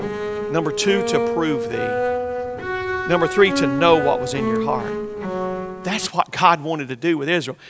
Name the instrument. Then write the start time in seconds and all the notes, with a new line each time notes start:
double bass
0.00 G#3
0.86 A#3
1.72 B3
2.59 F#4
3.45 C#4
3.91 B3
4.36 A3
4.78 G#3
5.22 F#3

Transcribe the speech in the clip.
Number two, to prove thee. Number three, to know what was in your heart. That's what God wanted to do with Israel.